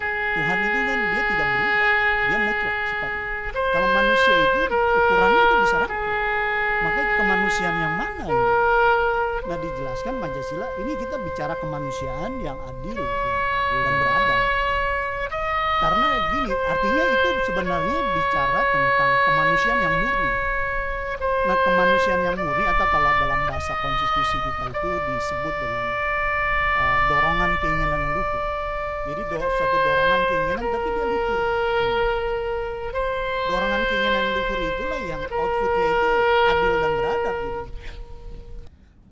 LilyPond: \new Staff \with { instrumentName = "oboe" } { \time 4/4 \tempo 4 = 51 gis'2. c''4 | ais'4 gis'2 ais'4 | c''2. cis''4~ | cis''4 dis''4 c''4 cis''4~ |
cis''2 c''4 d''4 | dis''4 d''2.~ | d''4 c''4 ais'2 | c''2 ais'2 | }